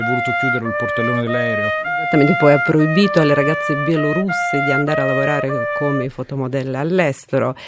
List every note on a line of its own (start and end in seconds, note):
0.00 0.61 F5
0.64 1.24 D5
1.26 1.84 D#5
1.84 2.75 F5
2.78 3.02 D#5
3.02 3.93 D5
3.95 4.25 D#5
4.28 4.86 F5
4.86 5.47 D#5
5.48 6.08 D5